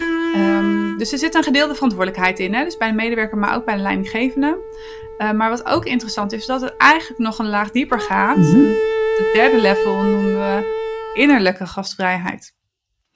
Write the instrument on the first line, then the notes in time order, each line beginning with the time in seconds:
violin
0.00 E4
1.01 A4
7.89 G#4
8.11 A4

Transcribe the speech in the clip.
Um, dus er zit een gedeelde verantwoordelijkheid in. Hè? Dus bij de medewerker, maar ook bij de leidinggevende. Uh, maar wat ook interessant is, is dat het eigenlijk nog een laag dieper gaat. Mm De derde level noemen we innerlijke gastvrijheid.